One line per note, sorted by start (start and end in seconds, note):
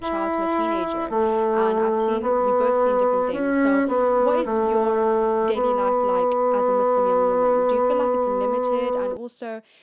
0.01 1.10 E4
1.10 2.21 A3
2.22 3.32 B3
3.32 3.88 C#4
3.88 4.43 B3
4.45 5.54 A3
5.54 9.15 B3